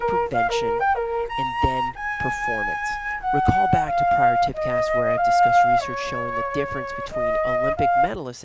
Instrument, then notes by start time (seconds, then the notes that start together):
flute
0.00 A#4
0.33 F5
0.49 A#4
0.80 G5
0.95 A#4
1.28 A#5
1.95 G#5
3.21 F#5
3.85 F5
4.53 D#5
5.17 F5
5.80 C#5
7.11 D#5
7.76 F5